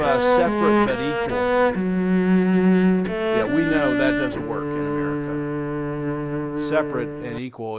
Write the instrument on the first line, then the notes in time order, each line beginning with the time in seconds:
cello
0.03 B3
0.45 G#3
0.89 A#3
1.29 B3
1.74 F#3
3.07 A3
3.45 D4
4.37 D3